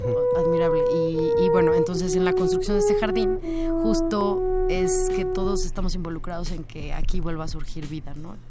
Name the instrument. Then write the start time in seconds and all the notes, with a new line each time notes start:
horn
0.00 B4
1.13 A#4
1.91 F#4
2.65 G#4
3.01 F#4
3.42 E4
4.16 F#4